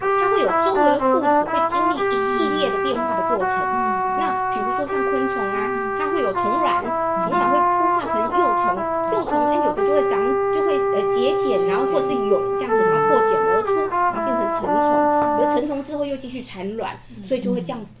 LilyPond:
\new Staff \with { instrumentName = "trombone" } { \time 4/4 \tempo 4 = 123 g'4 e'8 d'8 c'8 d'8 e'8 f'8 | g'2 e'4 fis'4~ | fis'2 g'2~ | g'4 f'4 e'4 f'4~ |
f'8 e'8 f'4 e'4 d'4 | g'1~ | g'2 a'2 | g'8 f'8 e'4 d'2 | }